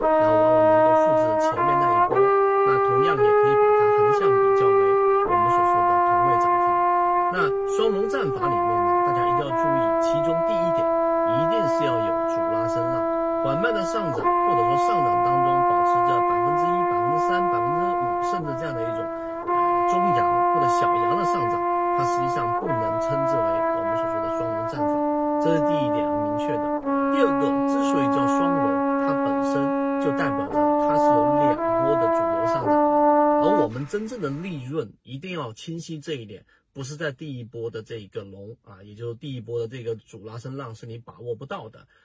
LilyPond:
\new Staff \with { instrumentName = "trombone" } { \time 4/4 \tempo 4 = 57 dis'4. f'8 g'4 gis'4 | g'4 f'2 g'4 | f'4 e'2.~ | e'4. f'2~ f'8~ |
f'4. e'4 f'4.~ | f'4. e'2 d'8~ | d'4. cis'2~ cis'8~ | cis'4 d'4 e'4 d'4 | }